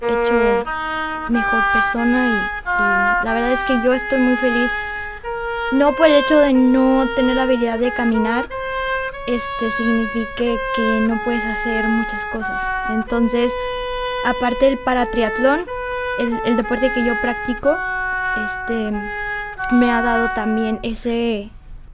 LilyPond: \new Staff \with { instrumentName = "oboe" } { \time 4/4 \tempo 4 = 92 ais4 dis'4 g'4 gis'4 | f'4 g'4 gis'2 | ais'4 c''4 ais'2 | gis'8 ais'8 c''4 cis''2 |
c''4 gis'2 fis'4 | b'2. a'4 | b'4 a'8 gis'4. fis'4~ | fis'4 gis'4 fis'2 | }